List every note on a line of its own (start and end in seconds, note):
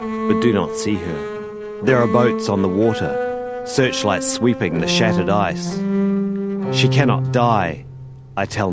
0.00 0.94 A3
0.94 1.89 G#3
1.90 2.84 A3
2.84 3.79 B3
3.80 4.75 C4
4.77 5.70 F3
5.70 6.63 G3
6.63 7.58 C3